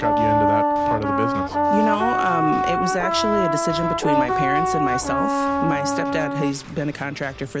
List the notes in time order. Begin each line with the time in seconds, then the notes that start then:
0.00 D4
1.00 C#4
1.53 D4
1.99 F#4
3.02 E4
4.04 D4
4.28 F#4
5.03 C#4